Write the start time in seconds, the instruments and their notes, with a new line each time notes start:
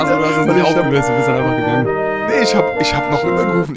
0.00 tuba D4, trombone F4, horn A#4, trumpet F5
0.45 tuba D#4, trombone D#4, trumpet G5
0.93 tuba A#3, trombone D4, trumpet F5
1.38 tuba D#3, trombone D#4, trumpet G5
1.61 trombone D4
1.82 tuba G3, trombone D#4, trumpet D#5
2.26 tuba A3, horn C5, trumpet F5
2.73 tuba A#3, trombone D4, horn A#4
3.21 tuba F3, trombone C4
3.44 horn A4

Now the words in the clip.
Also du hast es nicht ich hab, aufgelöst, du bist dann einfach gegangen. Nee, ich habe ich hab noch rübergerufen.